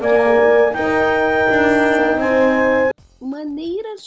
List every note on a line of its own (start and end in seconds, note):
0.00 0.74 A#3
0.00 0.71 A#4
0.00 0.75 D5
0.00 0.73 G#5
0.71 2.90 D#4
0.71 1.47 D#4
0.71 2.20 A#4
0.71 2.19 G5
1.49 2.17 D4
2.17 2.90 C4
2.17 2.91 C5
2.17 2.91 G#5